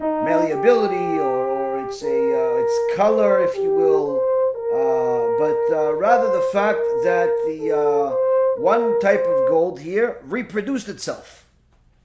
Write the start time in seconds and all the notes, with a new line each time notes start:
0.00 D#4
0.49 G4
2.01 A#4
3.04 C5
3.54 G4
4.05 C5
4.54 A#4
6.04 C5
6.56 A#4
7.58 A4
8.08 C5
8.56 A#4
9.07 C5